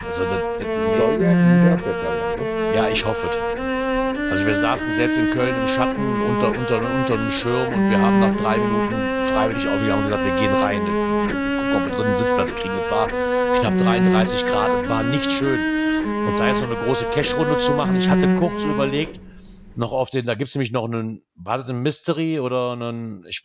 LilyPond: \new Staff \with { instrumentName = "cello" } { \time 4/4 \tempo 4 = 101 ais4 a4 f4 ais4 | a4 ais4 c'4 d'4 | dis'4 c'4 gis4 ais8 c'8 | cis'8 ais8 g4 gis4 c'4 |
cis'4 c'4 gis4 cis'4 | b4 ais4 b4 fis4 | b4 cis'4 dis'4 gis4 | ais4 b4 fis4 gis4 | }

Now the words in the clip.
Also, das, das, nee. Soll ja wieder besser werden, ne? ja, ich hoffe es. Also wir saßen selbst in Köln im Schatten unter, unter, unter einem Schirm und wir haben nach drei Minuten freiwillig aufgegangen und gesagt, wir gehen rein. Wir gucken, ob wir drinnen einen Sitzplatz kriegen. Es war knapp 33 Grad, es war nicht schön. Und da ist noch eine große Cash-Runde zu machen. Ich hatte kurz überlegt, noch auf den, da gibt's nämlich noch einen, war das ein Mystery oder einen, ich